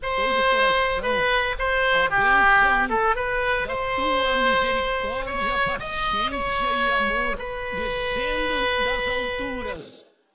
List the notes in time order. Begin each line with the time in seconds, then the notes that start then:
0.02 C5
1.02 B4
1.58 C5
2.09 G4
2.89 A4
3.15 B4
3.68 C5
5.25 C#5
5.79 D#5
6.31 C#5
7.38 B4